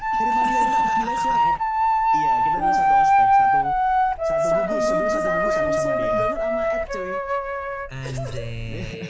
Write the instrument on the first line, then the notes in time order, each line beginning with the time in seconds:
flute
0.00 A5
1.04 A#5
1.58 A5
2.59 G5
3.62 F#5
4.18 E5
4.67 D#5
6.34 E5
6.87 C#5